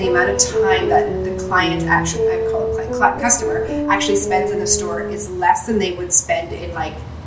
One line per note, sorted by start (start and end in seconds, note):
0.01 0.51 B3
0.51 0.78 A3
0.80 1.06 G#3
1.06 1.58 F#3
1.58 2.11 E3
2.13 2.87 A3
2.87 3.14 B3
3.16 3.39 C#4
3.39 3.66 A3
3.68 4.20 D4
4.20 5.25 G#3